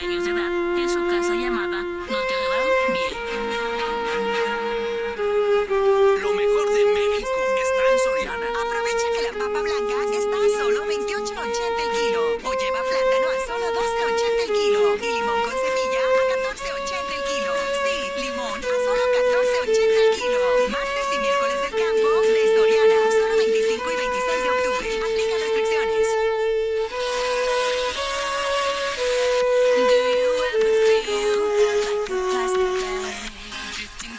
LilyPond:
\new Staff \with { instrumentName = "violin" } { \time 4/4 \tempo 4 = 58 f'2 c''4 ais'4~ | ais'4 gis'8 g'8 gis'4 c''4 | ais'4 gis'2 ais'4 | c''4 ais'4 gis'8 ais'8 c''4 |
cis''2 b'4 a'8 b'8 | cis''4 a'2 b'4 | a'2 b'4 cis''4 | b'4. a'8 gis'4 fis'4 | }